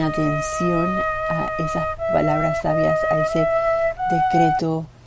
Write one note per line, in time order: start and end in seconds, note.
0.00 1.96 D#5
1.98 2.63 E5
2.63 3.28 D#5
3.28 3.93 E5
3.96 4.59 F#5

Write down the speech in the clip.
atención a esas palabras sabias, a ese decreto,